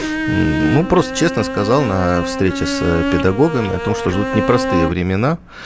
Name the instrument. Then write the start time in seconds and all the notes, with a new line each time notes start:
cello
0.00 D#4
0.80 C4
2.47 C#4
3.27 A#3
4.11 C4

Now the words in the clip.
ну, просто честно сказал на встрече с педагогами о том, что ждут непростые времена,